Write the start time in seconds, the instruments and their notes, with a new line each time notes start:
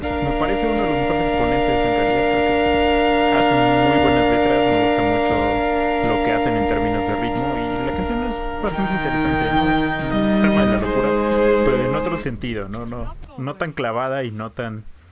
0.00 cello A#3, viola D4, violin A#4 F5
8.70 cello D#3, viola D#4, violin G5
10.10 cello G3, violin D#5
10.80 cello G#3, violin G#4 C5